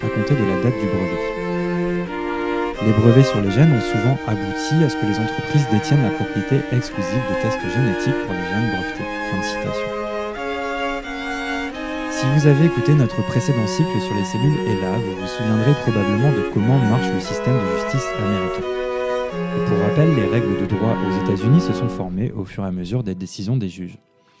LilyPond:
<<
  \new Staff \with { instrumentName = "violin" } { \time 4/4 \tempo 4 = 87 c''2. ais'4 | dis''4 f''4 g''2~ | g''2 gis''2 | g''4 gis''4 dis''4 f''4 |
fis''4 gis''2 ais''4~ | ais''2 gis''2 | fis''4 e''2 dis''4 | cis''2 ais'4 fis'4 | }
  \new Staff \with { instrumentName = "violin" } { \time 4/4 g'4 a'2 f'4 | c''4 ais'2.~ | ais'2 c''4 ais'4~ | ais'4 c''2 cis''4 |
f''4 dis''4 cis''2~ | cis''4 ais'4 dis''4 cis''8 gis'8 | ais'4 b'4 cis''4 b'4 | gis'2 fis'4 cis'4 | }
  \new Staff \with { instrumentName = "viola" } { \time 4/4 e'2 f'4 d'4 | g'4 f'4 dis'2~ | dis'2. f'4 | dis'2 gis'2 |
cis'4 dis'4 f'4 fis'4~ | fis'2. f'4 | cis'4 gis'4 fis'2 | gis'4 f'4 cis'4 ais4 | }
  \new Staff \with { instrumentName = "cello" } { \time 4/4 c'4 a4 f4 ais4 | c'4 d'4 dis'2 | dis4 d'4 c'4 d'4 | dis'4 gis2 cis'4 |
ais4 c'4 cis'4 fis4~ | fis2 b4 cis'4 | fis4 gis4 ais4 b4 | f4 cis4 fis4 fis,4 | }
>>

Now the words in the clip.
à compter de la date du brevet. Les brevets sur les gènes ont souvent abouti à ce que les entreprises détiennent la propriété exclusive de tests génétiques pour les gènes brevetés. Fin de citation. Si vous avez écouté notre précédent cycle sur les cellules ELA, vous vous souviendrez probablement de comment marche le système de justice américain. Et pour rappel, les règles de droit aux États-Unis se sont formées au fur et à mesure des décisions des juges.